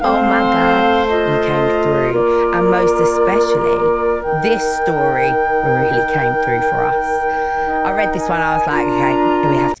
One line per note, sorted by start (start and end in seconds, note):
0.00 2.11 A3
0.00 1.07 C4
0.00 2.13 C5
0.00 1.05 F5
1.07 4.23 F4
1.07 2.13 D#5
2.11 4.22 A#3
2.11 9.74 A#4
2.11 4.22 D5
4.22 7.65 D#3
4.22 8.70 D#4
4.22 8.17 G5
7.65 8.68 D#4
8.17 8.70 G#5
8.68 9.73 D4
8.68 9.74 F4
8.68 9.74 A#5